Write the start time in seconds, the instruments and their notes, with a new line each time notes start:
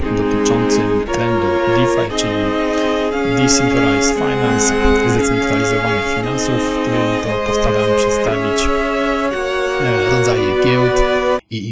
0.00 cello G#3, viola C4, violin D#4 G#4
1.06 cello A#3, viola F4, violin A#4 C#5
2.09 cello C4, viola D#4, violin G#4 D#5
3.11 viola C#4, cello C#4, violin F5
4.15 cello G#3, viola C4, violin F#5
5.18 viola C#4, cello C#4, violin F5
6.22 cello C4, viola D#4, violin D#5
7.23 cello G#3, viola G#4, violin C5
8.29 cello C#4, violin C#5 E5
9.30 cello A#3, viola F#4, violin F#5
10.35 cello B3, violin B4 D5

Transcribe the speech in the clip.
dotyczącym trendu DeFi, czyli Decentralized Finance, zdecentralizowanych finansów, w którym to postaram przedstawić e, rodzaje giełd i